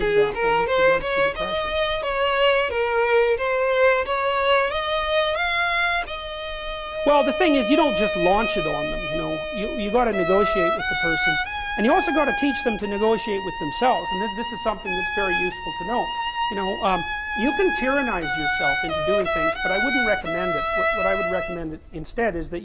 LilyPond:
\new Staff \with { instrumentName = "violin" } { \time 4/4 \tempo 4 = 89 gis'8 ais'8 c''8 cis''8 dis''4 cis''4 | ais'4 c''4 cis''4 dis''4 | f''4 dis''2.~ | dis''2. e''4 |
fis''4 gis''2 ais''4~ | ais''2 gis''4 ais''4~ | ais''4 gis''2 fis''4 | dis''8 e''8 fis''4 e''2 | }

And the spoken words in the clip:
example with regards to depression. Well, the thing is, you don't just launch it on them, you know. You, you got to negotiate with the person. And you also got to teach them to negotiate with themselves. And th this is something that's very useful to know. You know, um, you can tyrannize yourself into doing things, but I wouldn't recommend it. What, what I would recommend instead is that